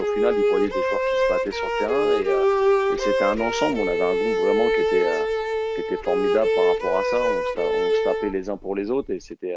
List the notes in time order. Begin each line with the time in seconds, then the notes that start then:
0.00 G#4
0.70 C5
1.51 A#4
1.88 G#4
2.24 G4
2.98 C5
3.36 A#4
3.75 A4
6.04 G#4
6.41 A4
6.80 B4
7.56 A4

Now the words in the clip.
au final il voyait des joueurs qui se battaient sur le terrain et et c'était un ensemble. On avait un groupe vraiment qui était qui était formidable par rapport à ça. On se, tapait les uns pour les autres et c'était,